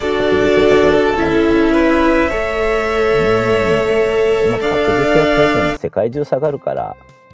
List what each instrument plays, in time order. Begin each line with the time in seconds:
0.00 cello D4, viola F#4, violin A4 D5
1.14 cello C#4, viola E4, violin E5
1.72 violin B4
2.29 cello A3, viola A4, violin C#5
4.60 cello D4, violin D5 F5